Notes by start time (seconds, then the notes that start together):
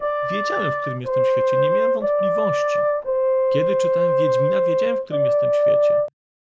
0.00 D5
1.04 C5
2.00 D5
3.05 C5
5.10 D5